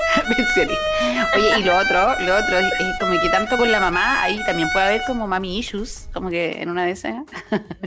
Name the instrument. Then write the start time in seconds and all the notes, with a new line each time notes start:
violin
0.00 E5
0.23 F#5
0.67 D#5
1.14 E5
1.60 G5
2.08 F#5
2.99 E5
3.46 F#5
3.92 G#5
4.36 F#5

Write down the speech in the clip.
Pensionista. Oye, y lo otro, lo otro, es es como que tanto con la mamá, ahí también puede haber como mami issues, como que en una de esas.